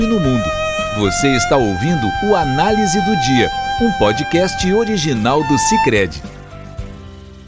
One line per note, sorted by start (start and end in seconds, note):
0.00 1.03 D#5
1.03 1.52 F5
1.52 5.37 G5
5.39 5.89 A5